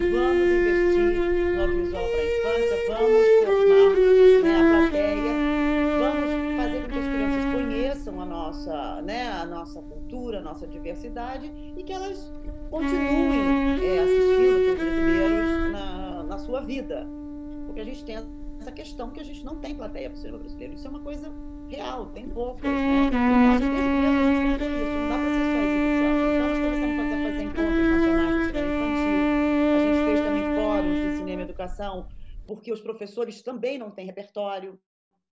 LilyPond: \new Staff \with { instrumentName = "viola" } { \time 4/4 \tempo 4 = 61 f'2 ais'4 a'8 g'8 | fis'8 e'8 d'2 cis'4 | d'1~ | d'4 cis'4 fis'4 e'4 |
d'1~ | d'2. cis'8 b8 | cis'4 d'2. | e'4 d'2. | }